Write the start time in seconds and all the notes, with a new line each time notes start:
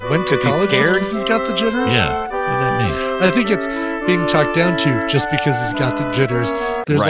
0.00 B3 F#4 B4 D5
0.57 G3 G4
1.12 C4 C5 E5
1.72 B3 A4 F#5
1.97 A3
2.29 B3 G4 D5 G5
2.82 C4 C5 E5
3.43 C#4 A4
3.72 E4
3.99 D4 F4 D5
4.57 C#4 E4 E5
5.13 D4 F#5
5.72 G#3 B4 E5
6.27 A#3 C#4 C#5
6.57 B3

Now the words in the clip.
Went to college just because he's got the jitters. Yeah. What does that mean? I think it's being talked down to just because he's got the jitters. There's Right.